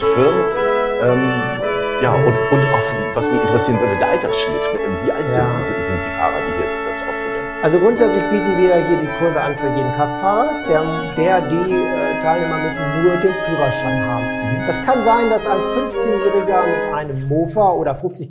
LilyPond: <<
  \new Staff \with { instrumentName = "violin" } { \time 4/4 \tempo 4 = 113 a'4 e''4 d''2 | cis''2 a'4 b'4 | cis''8 d''8 e''2.~ | e''2. fis''4~ |
fis''4 g''4 fis''2~ | fis''2 gis''4 fis''4 | e''4 dis''4 gis''4. fis''8 | f''4 dis''4 cis''4 b'4 | }
  \new Staff \with { instrumentName = "oboe" } { \time 4/4 e'2 a'4 b'4 | a'2 fis'4 gis'4 | a'1~ | a'1~ |
a'1 | cis''4 b'8 a'8 gis'2~ | gis'1~ | gis'2 ais'4 gis'4 | }
  \new Staff \with { instrumentName = "trombone" } { \time 4/4 cis'4 b4 fis'4 e'4~ | e'2 d'2 | e'4 cis'2.~ | cis'2. d'4~ |
d'4 e'4 d'2 | cis'4 d'4 dis'2 | cis'4 dis'2. | cis'4 c'4 ais8 dis'4. | }
  \new Staff \with { instrumentName = "tuba" } { \time 4/4 a4 gis4 fis4 gis4 | a2 d'8 cis'8 b4 | a1~ | a2. d'4 |
cis'2 d'2 | ais4 b4 c'2 | cis'2 c'2 | cis'4 gis4 g4 gis4 | }
>>